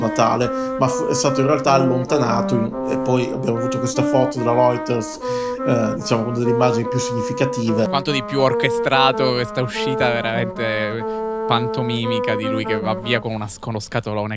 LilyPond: \new Staff \with { instrumentName = "bassoon" } { \time 4/4 \tempo 4 = 145 dis'4 c'4 b4 c'4 | f4 d8 g4 c4.~ | c8 c'4 d'4 dis'4.~ | dis'8 b4 c'4 gis4 ais8~ |
ais8 b2 e8 fis8 gis8~ | gis8 ais4 b8 a8 gis4 a8~ | a8 gis8 fis8 gis4 a4.~ | a4 b4 c'8 a8 fis8 gis8 | }